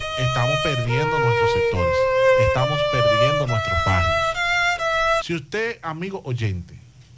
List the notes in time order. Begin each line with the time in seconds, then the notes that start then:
0.00 D#5
0.87 A#4
1.75 C5
2.57 D5
3.47 E5
4.34 F5
4.78 E5